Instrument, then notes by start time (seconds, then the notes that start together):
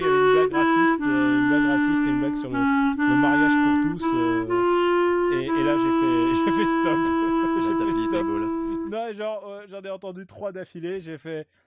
clarinet
0.00 F#4
0.50 E4
0.98 D4
2.50 C#4
2.95 D4
3.99 E4
4.46 F4
5.44 E4